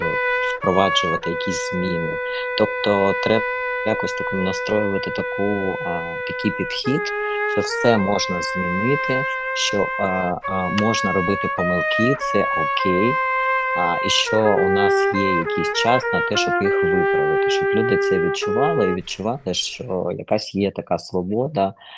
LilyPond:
\new Staff \with { instrumentName = "trumpet" } { \time 4/4 \tempo 4 = 101 b'4 cis''4 b'2~ | b'1~ | b'2.~ b'8 gis'8~ | gis'4 ais'8 c''2~ c''8~ |
c''4. cis''2 dis''8~ | dis''8 cis''4 c''2~ c''8 | ais'16 gis'16 g'4 c''8 gis'8 ais'16 c''16 ais'8 f'8 | g'2. gis'4 | }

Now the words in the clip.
впроваджувати якісь зміни. Тобто треба якось так настроювати таку, а, такий підхід, що все можна змінити, що, а, а, можна робити помилки, це окей, а, і що у нас є якийсь час на те, щоб їх виправити, щоб люди це відчували і відчували, що якась є така свобода